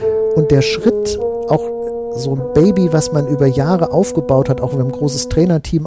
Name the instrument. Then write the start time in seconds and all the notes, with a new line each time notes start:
tuba
0.00 A3
0.80 G#3
1.18 A#3
2.37 B3